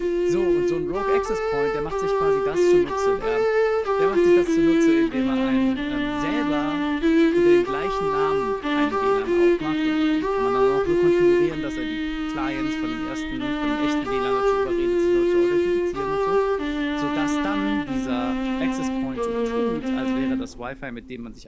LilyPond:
\new Staff \with { instrumentName = "viola" } { \time 4/4 \tempo 4 = 94 f'4. g'8 a'4 g'4 | f'8 g'8 a'4 g'8 f'8 e'4 | c'4 d'2 e'8 f'8 | g'4. d'8 g'8 f'8 dis'4 |
g'4 f'4 dis'2~ | dis'4 d'4 g'4 f'4~ | f'4 g'4 d'2 | c'2 ais4 c'4 | }